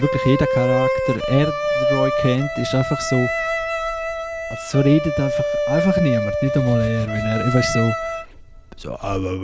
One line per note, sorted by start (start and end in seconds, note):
0.00 1.18 C5
1.19 2.37 D5
2.39 4.73 E5
4.73 7.07 D5
7.07 8.25 E5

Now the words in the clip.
Wirklich jeder Charakter. Er, der Roy Kent, ist einfach so. Also so redet einfach, einfach niemand, nicht einmal er, wenn er eben so. So,